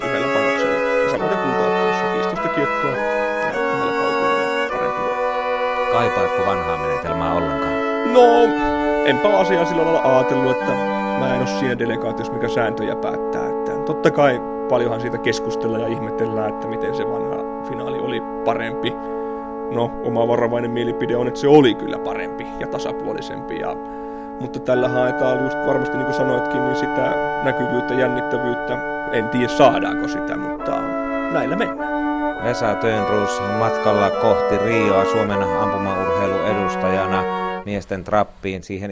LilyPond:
<<
  \new Staff \with { instrumentName = "trumpet" } { \time 4/4 \tempo 4 = 51 e''4 dis''4 e''8 gis''8 fis''4 | d''2 e''4 fis''4~ | fis''4 g''4 e''2~ | e''1~ |
e''1~ | e''4 fis''2.~ | fis''2 e''4 fis''4~ | fis''4 e''4 d''8 cis''4. | }
  \new Staff \with { instrumentName = "violin" } { \time 4/4 cis''8 b'8 a'4 b'4 cis''4 | b'2 a'2 | b'2 a'2~ | a'1~ |
a'1~ | a'1~ | a'1 | d''4. cis''8 b'4. ais'8 | }
  \new Staff \with { instrumentName = "trombone" } { \time 4/4 gis'4 fis'4 e'8 dis'8 cis'4 | fis'2 e'4 d'4~ | d'2 cis'2~ | cis'1~ |
cis'1~ | cis'4 d'2.~ | d'2 e'4 d'8 e'8 | fis'4 b8 cis'8 d'8 e'8 fis'4 | }
  \new Staff \with { instrumentName = "bassoon" } { \time 4/4 cis'4 fis4 gis4 ais4 | b2 cis'4 d'4 | b4 g4 a2~ | a1~ |
a1~ | a4 d2.~ | d4 d'4 cis'4 d'8 cis'8 | b8 a8 gis8 ais8 b4 fis4 | }
>>